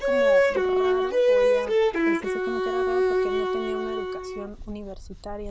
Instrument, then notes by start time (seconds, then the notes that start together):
violin
0.00 C#5
0.56 F#4
1.11 B4
1.68 A4
1.94 E4
2.23 F#4